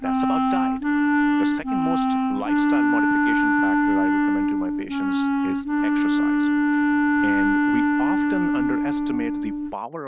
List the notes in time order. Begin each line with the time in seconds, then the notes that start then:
0.00 C4
0.80 D4
1.62 C4
2.43 D4
4.86 C#4
5.64 D4